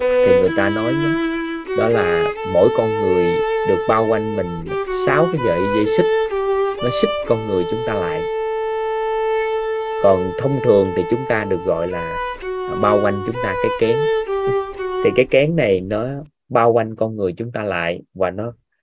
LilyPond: \new Staff \with { instrumentName = "violin" } { \time 4/4 \tempo 4 = 126 b4 e'2~ e'8 fis'8 | gis'4 a'2.~ | a'4.~ a'16 g'8 fis'4 b'8.~ | b'16 a'4 g'4 d''4 a'8.~ |
a'1~ | a'1~ | a'4 b'4 fis'2 | b'4 a'4 g'4 fis'4 | }